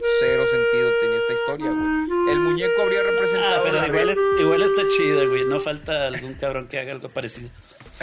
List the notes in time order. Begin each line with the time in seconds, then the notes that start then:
0.00 A#4
1.58 D#4
2.07 F4
2.59 A#4
3.88 G#4
4.14 G4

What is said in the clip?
Cero sentido tenía esta historia, güey. El muñeco habría representado Ah, pero igual, es- igual está chido, güey. No falta algún cabrón que haga algo parecido.